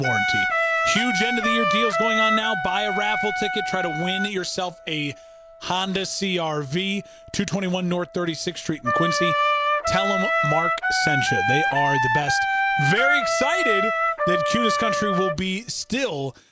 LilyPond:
\new Staff \with { instrumentName = "trumpet" } { \time 4/4 \tempo 4 = 125 fis''4 e''4 fis''4 d''4 | e''4 fis''2.~ | fis''4 e''2.~ | e''1~ |
e''2~ e''8 d''4.~ | d''8 e''2 fis''4 g''8~ | g''8 a''4 g''4. f''8 e''8~ | e''4. d''2~ d''8 | }